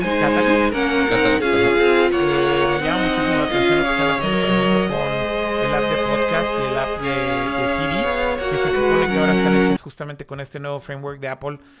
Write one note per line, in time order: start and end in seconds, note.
0.00 0.72 G#3
0.00 0.72 D#4
0.00 0.70 C5
0.00 0.70 G#5
0.70 1.07 A#3
0.70 1.07 C#4
0.70 1.40 A#4
0.70 1.40 F#5
1.09 1.40 C4
1.09 1.42 D#4
1.40 1.75 C#4
1.40 2.80 F4
1.40 2.09 G#4
1.40 2.10 F5
1.79 2.11 C4
2.11 2.79 A#3
2.11 2.81 C#5
2.11 3.50 F#5
2.79 3.49 C4
2.79 3.49 D#4
2.79 3.83 D#5
3.50 4.21 C#4
3.50 3.84 F4
3.50 4.20 F5
3.83 4.19 G#4
3.83 4.88 C#5
4.20 4.91 F#3
4.20 4.89 A#4
4.20 6.99 D#5
4.89 6.99 G#3
4.89 8.38 G#4
4.89 6.99 C5
6.99 8.03 C#4
6.99 8.74 C#5
6.99 8.38 F5
8.03 8.38 B3
8.38 8.73 A#3
8.38 9.08 F#4
8.38 9.76 F#5
8.74 9.06 G#3
8.74 9.08 B4
9.06 9.76 F#3
9.06 9.76 C#4
9.06 9.76 A#4